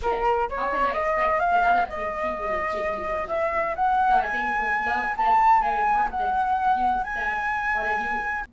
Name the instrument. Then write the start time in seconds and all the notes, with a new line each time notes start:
flute
0.02 A#4
0.49 C#5
0.93 D#5
1.39 F5
1.89 D#5
3.27 E5
3.75 F#5
4.21 G#5
5.16 A5
5.61 G#5
6.10 F#5
7.03 G#5